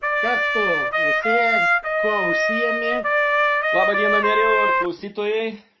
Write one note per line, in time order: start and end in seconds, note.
0.02 0.91 D5
0.91 1.22 D#5
1.22 1.83 F5
1.83 3.03 D#5
3.03 3.62 D5
3.62 3.92 D#5
3.93 4.23 D5
4.23 4.83 C5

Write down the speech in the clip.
kas tu esi, kuo užsijami. Labą dieną, Neriau ir klausytojai.